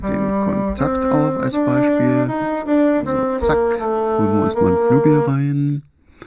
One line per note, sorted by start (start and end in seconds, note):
0.02 0.76 G3
0.76 1.51 C4
1.51 2.27 D4
2.27 2.65 D#4
2.65 3.03 D4
3.05 3.40 C4
3.40 3.78 A#3
3.78 4.54 A3
4.54 5.30 A#3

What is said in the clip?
den Kontakt auf als Beispiel. So, zack, holen wir uns mal einen Flügel rein.